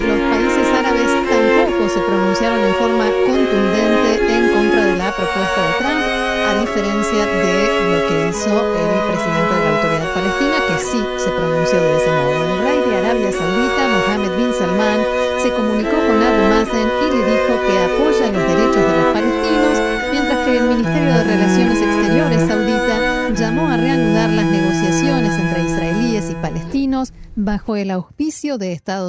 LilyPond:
<<
  \new Staff \with { instrumentName = "violin" } { \time 4/4 \tempo 4 = 72 ais'4. c''8 cis''2 | dis''4 gis''4 fis''2 | e''2 dis''4 e''4 | fis''4 dis''2. |
fis''4 dis''2 e''4 | dis''2 e''4 fis''4~ | fis''4 gis''2 fis''4 | gis''1 | }
  \new Staff \with { instrumentName = "violin" } { \time 4/4 f'4 ais'8 a'8 ais'2 | gis'2 cis''4 dis''4 | cis''2 b'2 | cis''4 b'2. |
cis''4 b'2 a'4 | b'8 c''8 b'8 a'8 g'4 c''4 | b'1~ | b'1 | }
  \new Staff \with { instrumentName = "viola" } { \time 4/4 cis'8 dis'8 f'2 fis'4~ | fis'8 dis'8 f'4 ais'4 gis'4~ | gis'1 | fis'1~ |
fis'2. e'4 | fis'2 e'2 | dis'4 e'2~ e'8 dis'8 | e'1 | }
  \new Staff \with { instrumentName = "cello" } { \time 4/4 ais8 c'8 cis'8 c'8 ais2 | c'4 cis'4 ais4 c'4 | cis'2 gis2 | ais4 b2. |
ais4 b2 c'4 | b2 c'8 b8 a4 | b4 e8 fis8 gis8 e8 b4 | e1 | }
>>